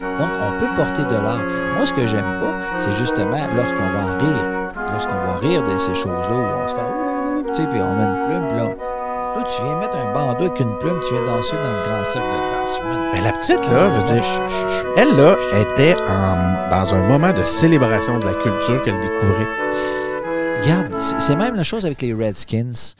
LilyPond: <<
  \new Staff \with { instrumentName = "flute" } { \time 4/4 \tempo 4 = 89 ais'4. b'8 cis''4 ais'4~ | ais'8 b'8 cis''4 ais'4 gis'8 b'8 | cis''4 dis''4 cis''4 fis''4~ | fis''8 e''8 dis''2.~ |
dis''4 e''4 fis''4 gis''4 | fis''4. e''8 dis''2 | e''4. d''8 cis''4 d''4 | cis''4 b'2 a'4 | }
  \new Staff \with { instrumentName = "oboe" } { \time 4/4 fis'2 gis'4 fis'4~ | fis'4 gis'4 fis'4 f'4 | fis'1~ | fis'1 |
b'1 | cis''4 b'8 ais'8 b'2~ | b'4 a'8 gis'8 a'4 b'4 | a'2 gis'4 e'4 | }
  \new Staff \with { instrumentName = "clarinet" } { \time 4/4 cis'1 | dis'4 cis'2 b4 | cis'4 b2 cis'4~ | cis'4 b2. |
fis'4 gis'4 fis'4 e'4 | cis'4 fis'2. | b4 e'2.~ | e'4 fis'4 e'8 d'8 cis'4 | }
  \new Staff \with { instrumentName = "bassoon" } { \time 4/4 fis,4 fis4 f4 fis4 | f8 dis8 f4 fis4 gis4 | ais4 b2 ais4~ | ais4 b2.~ |
b8 ais16 b16 gis4 dis'4 e'4 | ais4 fis4 b4. a8 | gis8 fis8 e4 a4 gis4 | a4 d4 e4 a,4 | }
>>